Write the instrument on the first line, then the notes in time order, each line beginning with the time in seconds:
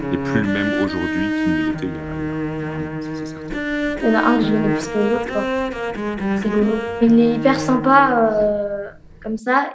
cello
0.00 C#3
0.45 D4
0.88 D#4
1.74 D#3
3.53 D4
4.00 D#4
4.42 D#3
4.83 A#3
5.29 C4
5.72 A#3
5.95 G#3
6.20 G3
6.43 G#3
6.62 A#3
7.07 D#3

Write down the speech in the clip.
plus le même aujourd'hui qu'il ne l'était il, il, y a un mois, ça c'est certain. Il y en a un que je connais plus que les autres, quoi c'est Golo. Il est hyper sympa euh, comme ça.